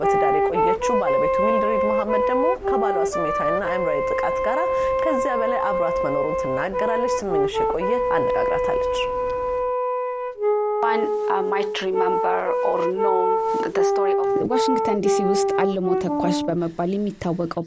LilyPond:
\new Staff \with { instrumentName = "saxophone" } { \time 4/4 \tempo 4 = 116 g'4 a'8 b'8 c''2 | b'4 g'4 d''4 c''4~ | c''1~ | c''4 b'4 g'8 a'8 b'4~ |
b'1 | gis'2. a'4 | b'4 a'4. g'4. | a'4 g'4. fis'8 d'4 | }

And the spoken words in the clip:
በትዳር የቆየችው ባለቤቱ ሚልድሪድ መሐመድ ደግሞ ከባሏ ስሜታዊና አእምሯዊ ጥቃት ጋር ከዚያ በላይ አብሯት መኖሩን ትናገራለች። ስመኝሽ የቆየ አነጋግራታለች። ዋሽንግተን ዲሲ ውስጥ አልሞ ተኳሽ በመባል የሚታወቀው